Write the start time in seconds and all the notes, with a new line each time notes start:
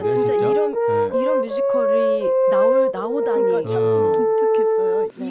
0.00 G#4
0.73 A#4
1.10 C5
1.47 C#5
2.20 C5
2.94 A#4
3.65 A4